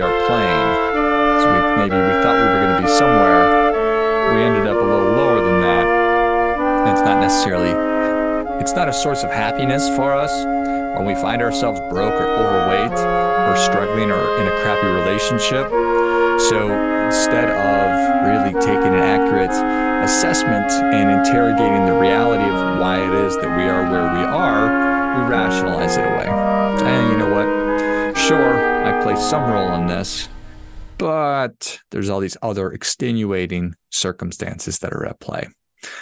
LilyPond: <<
  \new Staff \with { instrumentName = "flute" } { \time 4/4 \tempo 4 = 64 f''2 g''4 f''4 | e''4 d''4 f''4 g''4 | dis''4 f''2.~ | f''8. fis''4 f''4 dis''4~ dis''16~ |
dis''8. cis''4 dis''4 f''4 fis''16~ | fis''4.~ fis''16 f''2~ f''16 | dis''2 cis''4 ais'4 | dis''8 cis''8 b'4 ais'8 gis'4. | }
  \new Staff \with { instrumentName = "oboe" } { \time 4/4 c''4 d''4 e''4 d''4 | cis''4 d''2. | gis'1~ | gis'8. dis''4 cis''4 c''4~ c''16~ |
c''8. ais'4 gis'2 fis'16~ | fis'8. gis'2~ gis'16 ais'4~ | ais'4 gis'8 fis'8 f'4 fis'8 gis'8 | ais'4. gis'8 g'4 dis'4 | }
  \new Staff \with { instrumentName = "clarinet" } { \time 4/4 a'2 ais'4 a'4~ | a'8 g'8 f'2 d'4 | dis'4 cis'2.~ | cis'4~ cis'16 ais8 gis'2~ gis'16~ |
gis'8. f'4 dis'4 cis'8 c'8 cis'16~ | cis'8. dis'4~ dis'16 cis'2~ | cis'4 c'4 cis'4. b8 | ais8 dis'4. cis'8 b4. | }
  \new Staff \with { instrumentName = "bassoon" } { \time 4/4 f'8 e'8 d'4 cis'4 d'4 | a4 ais2 b4 | c'4 cis'2~ cis'8. cis16~ | cis8. dis4 f8 fis8 gis4~ gis16~ |
gis8. ais4 c'4 cis'4 ais16~ | ais8. c'4~ c'16 cis'4 ais4 | fis8 dis8 gis4 cis4 fis8 f8 | g4 gis4 dis4 gis,4 | }
>>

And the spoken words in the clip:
are playing. Because we maybe we thought we were going to be somewhere, we ended up a little lower than that. it's not necessarily, it's not a source of happiness for us when we find ourselves broke or overweight or struggling or in a crappy relationship so instead of really taking an accurate assessment and interrogating the reality of why it is that we are where we are, we rationalize it away. Say, you know what? Sure, I play some role in this, but there's all these other extenuating circumstances that are at play.